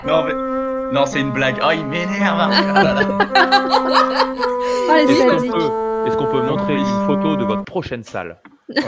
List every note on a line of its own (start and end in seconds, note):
0.02 1.11 C4
1.11 2.18 G#3
2.18 3.27 G3
3.28 4.36 C4
4.36 5.45 B3
5.46 6.53 A3
6.53 7.62 G3